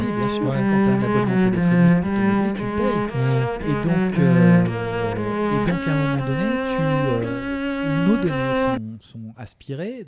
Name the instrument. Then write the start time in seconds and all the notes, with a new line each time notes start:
cello
0.00 G#3
0.54 G3
1.01 G#3
1.27 F#3
1.55 F3
2.03 G3
2.57 G#3
3.09 A#3
3.61 G#3
3.86 F#3
4.15 F3
4.66 A#3
5.16 G#3
5.70 C#4
6.18 C4
7.23 C#4
8.28 C4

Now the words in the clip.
oui, bien sûr. Ouais. Quand tu as un abonnement téléphonique pour ton mobile, tu le payes. Mm. Et donc, et donc à un moment donné, tu, nos données sont, sont aspirées.